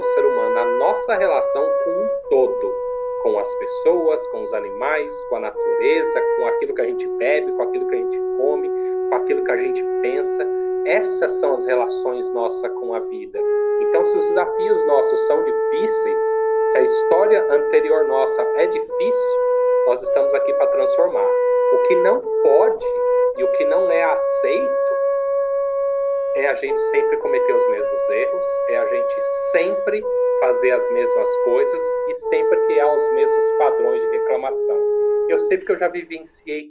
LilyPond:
\new Staff \with { instrumentName = "horn" } { \time 4/4 \tempo 4 = 54 b'4 cis''4 b'2~ | b'4 ais'4 fis'2~ | fis'1 | gis'4 a'2.~ |
a'4 b'4 cis''4 b'4 | a'8 b'8 cis''2. | a'8 b'8 cis''2 b'4~ | b'4 a'2 gis'4 | }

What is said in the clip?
o ser humano, a nossa relação com um todo, com as pessoas, com os animais, com a natureza, com aquilo que a gente bebe, com aquilo que a gente come, com aquilo que a gente pensa. Essas são as relações nossas com a vida. Então, se os desafios nossos são difíceis, se a história anterior nossa é difícil, nós estamos aqui para transformar. O que não pode e o que não é aceito é a gente sempre cometer os mesmos erros, é a gente sempre fazer as mesmas coisas e sempre criar os mesmos padrões de reclamação. Eu sei porque eu já vivenciei